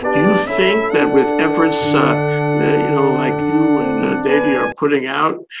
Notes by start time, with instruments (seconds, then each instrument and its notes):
0.00 tuba B3, trombone D4, horn G4, trumpet D5
0.45 tuba C#4, trombone E4, horn A4, trumpet E5
0.90 tuba D4, trombone D4, trumpet F#5
1.81 tuba D3
3.37 tuba D4
3.81 tuba C4
4.25 tuba B3, horn B4, trumpet G#5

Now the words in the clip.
Do you think that with efforts uh, uh, you know like you and uh, are putting out